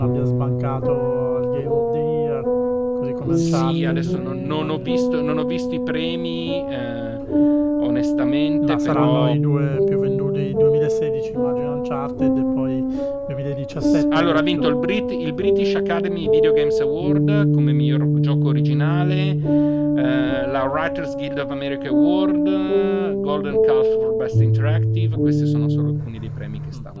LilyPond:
\new Staff \with { instrumentName = "tuba" } { \time 4/4 \tempo 4 = 74 b,4 b4 ais4 b4 | e4 fis4 b2 | cis'4 d'2 d4 | g4 a4 b4 c'4 |
cis'4 d'4 b4 g4 | a4 d2. | d'4 cis'2 d'4 | g4 a4 a,4 d4 | }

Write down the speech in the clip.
abbia sbancato al Game of the Year così come Uncharted. Sì, adesso non, non, ho visto, non, ho visto, i premi, eh, onestamente. Ma però... saranno i due più venduti 2016, immagino Uncharted, e poi 2017. Allora, ha vinto il, Brit- il, British Academy Video Games Award come miglior gioco originale. Uh, la Writers Guild of America Award, Golden Calf for Best Interactive, questi sono solo alcuni dei premi che stavo